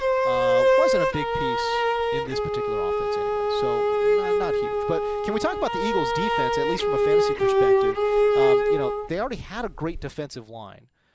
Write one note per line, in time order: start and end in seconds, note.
0.00 1.12 C5
1.12 2.25 A#4
2.30 5.66 G#4
5.66 6.79 A#4
6.79 7.36 G#4
7.38 7.95 G4
7.95 9.08 G#4